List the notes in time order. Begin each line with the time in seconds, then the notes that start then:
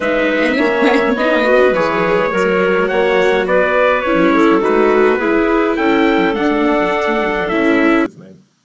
0.00 G#3 D#4 B4 E5
0.55 A#3 C#4 C#5
1.15 B3 D#4 D#5
1.43 F#4 B4
1.71 E3 G#4 C#5
2.31 F#3 F#4 A#4
2.87 A#3 C#5 F#5
3.45 B3 B4 D5
4.01 C#4 E4 C#5
4.34 A4
4.60 D#4 F#4 B4
5.18 E4 G#4
5.75 C#4 A4 G5
6.34 D4 F#5
7.48 C#4 E4 E5